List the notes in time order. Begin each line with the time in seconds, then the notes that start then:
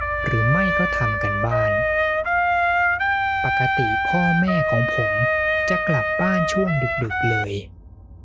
0.00 D5
1.50 D#5
2.25 F5
2.99 G5
4.46 D#5
6.66 E5
7.09 F#5